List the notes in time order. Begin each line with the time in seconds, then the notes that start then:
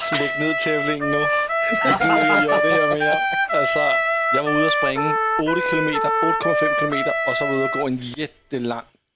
0.00 E5
0.99 D5
1.48 E5
1.99 F5
2.47 D5
2.99 G5
3.49 E5
4.45 D5
4.96 A4
5.46 B4
5.93 A4
6.41 D5
6.91 E5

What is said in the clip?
lägg ner tävlingen nu. Jag gider ikke göra det här mer. Alltså, jag var ute och springa 8 kilometer, 8,5 kilometer och så var jag ute och gå en jättelång